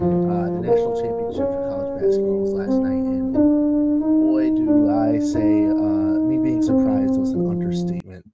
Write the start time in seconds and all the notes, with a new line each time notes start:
0.00 F3
0.66 A#3
1.37 C#4
2.00 G3
2.66 C4
3.34 D4
4.00 D#4
4.66 D4
5.33 D#4
6.67 C4
7.34 F3